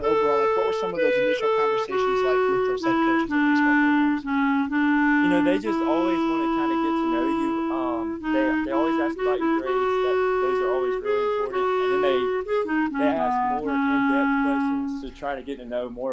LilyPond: \new Staff \with { instrumentName = "clarinet" } { \time 4/4 \tempo 4 = 128 a'2 b'4 a'4 | fis'2 e'4 d'4~ | d'4 cis'4 d'2 | e'1~ |
e'4. dis'4 e'4 fis'8 | e'8 fis'2. gis'8~ | gis'8 fis'2 gis'8 dis'8 cis'8 | b4 cis'2. | }